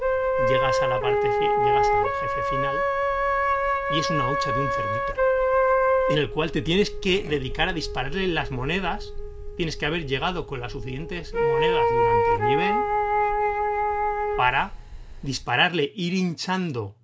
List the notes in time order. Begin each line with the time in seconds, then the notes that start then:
0.00 C5
1.01 G#4
2.03 C#5
5.16 C5
6.16 G#4
11.34 A#4
12.38 G#4